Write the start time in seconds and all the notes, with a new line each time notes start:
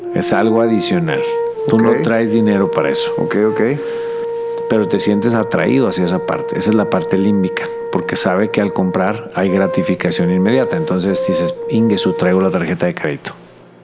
0.00 F4
1.05 A#4
1.54 A4
2.11 A#4
3.39 A4
3.68 A#4
9.45 C5
9.99 A#4
11.06 C5
11.56 A#4